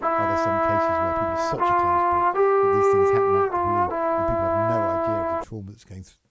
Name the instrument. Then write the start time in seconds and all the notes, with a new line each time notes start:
trombone
0.01 E4
1.59 F4
2.34 G4
3.51 F4
3.89 E4